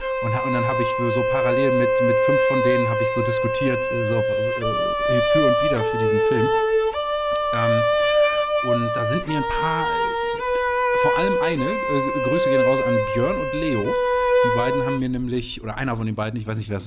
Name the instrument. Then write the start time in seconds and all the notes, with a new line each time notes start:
violin
0.00 C5
4.60 D5
5.77 A4
6.93 D5
9.27 A#4
10.38 B4
11.56 C5
13.84 B4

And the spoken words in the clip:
Und, und dann habe ich so parallel mit, mit fünf von denen habe ich so diskutiert, äh, so äh, für und wieder für diesen Film. Ähm, und da sind mir ein paar, äh, vor allem eine, äh, Grüße gehen raus an Björn und Leo. Die beiden haben mir nämlich, oder einer von den beiden, ich weiß nicht, wer es